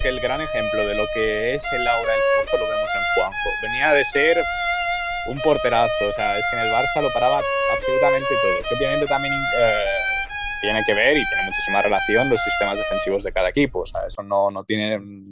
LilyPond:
\new Staff \with { instrumentName = "violin" } { \time 4/4 \tempo 4 = 146 dis''1 | f''4 cis''4 dis''4 f''4 | gis''2 f''2~ | f''4 dis''2 f''4~ |
f''4 dis''4 cis''4 c''4 | cis''4 dis''4 f''2 | g''4 gis''2 g''4 | gis''4 g''4 f''4 dis''4 | }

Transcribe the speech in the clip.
que el gran ejemplo de lo que es el aura del pozo lo vemos en Juanjo. Venía de ser un porterazo, o sea, es que en el Barça lo paraba absolutamente todo, que obviamente también eh, tiene que ver y tiene muchísima relación los sistemas defensivos de cada equipo, o sea, eso no, no tiene,